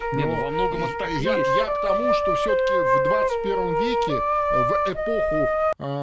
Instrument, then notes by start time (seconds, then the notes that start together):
flute
0.00 A#4
1.24 C5
1.66 D5
2.47 C5
3.29 A#4
4.08 D5
4.94 D#5